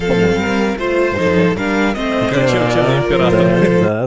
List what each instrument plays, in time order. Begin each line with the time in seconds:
0.00 cello F3, viola C4, violin A4 F5
0.35 cello G3, violin A#4
0.77 cello A3, viola F4, violin C5
1.15 cello F3, viola D#4, violin A4
1.56 cello G3, viola D4, violin A#4 F5
1.94 cello A3, viola C4, violin C5 D#5
2.32 cello A#3, viola D4, violin D5
2.54 viola D#4
2.73 viola F4, violin A#4
3.11 cello F3, violin C5
3.52 violin A4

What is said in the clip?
по-моему. Вот он образ. Да, чем, чем не император. Да, да,